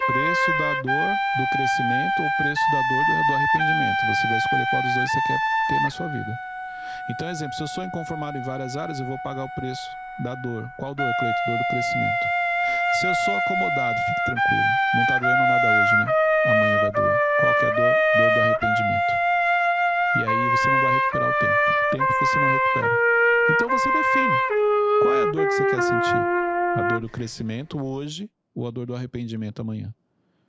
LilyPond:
\new Staff \with { instrumentName = "trumpet" } { \time 4/4 \tempo 4 = 71 c''4 g''2 a''4~ | a''16 g''4.~ g''16 a''4 fis''4~ | fis''1~ | fis''4 f''2.~ |
f''4 g''4 f''4 dis''4 | d''4 dis''4 f''2 | c''4 d''4 c''4 ais'4 | c''4 gis'4 g'8 f'4. | }